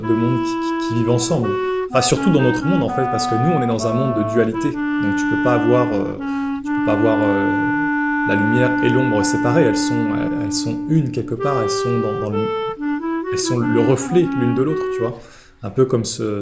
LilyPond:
\new Staff \with { instrumentName = "clarinet" } { \time 4/4 \tempo 4 = 127 e'2. fis'4 | b8 cis'8 dis'8 cis'8 b2 | a4. e'8 d'2~ | d'4 cis'4 d'2~ |
d'1~ | d'1 | g'2 a'4 d'8 e'8 | fis'8 e'16 d'8. cis'16 b16 cis'4 fis'4 | }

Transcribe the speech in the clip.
deux mondes qui, qui- qui vivent ensemble. Enfin, surtout dans notre monde en fait, parce que nous, on est dans un monde de dualité. Donc, tu peux pas avoir, euh, tu peux pas avoir euh, la lumière et l'ombre séparées. Elles sont, elles, sont une quelque part. Elles sont dans, dans le, elles sont le reflet l'une de l'autre, tu vois. Un peu comme ce,